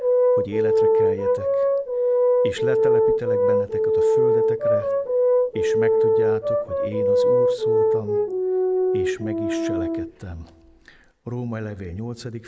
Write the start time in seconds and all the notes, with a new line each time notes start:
0.00 B4
0.50 A4
1.17 B4
1.37 C#5
1.86 B4
2.56 A4
3.21 B4
3.69 A4
4.59 D5
4.81 C#5
5.05 B4
5.53 A4
6.42 D5
6.67 C#5
6.91 B4
7.58 A4
8.04 G#4
8.27 F#4
9.19 E4